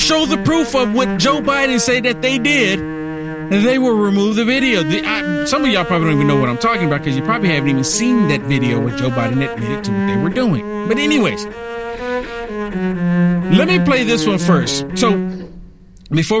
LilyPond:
\new Staff \with { instrumentName = "cello" } { \time 4/4 \tempo 4 = 125 dis8 g8 ais8 gis8 g8 dis8 ais4 | dis1~ | dis4. dis'4 d'4 c'8 | ais8 gis4 ais4 dis4.~ |
dis8 gis4 cis4 cis'8 c'8 ais8 | gis8 g4 gis2~ gis8 | ais4 b8 ais8 gis8 fis8 f4 | fis8 f8 dis4 f8 cis8 fis4 | }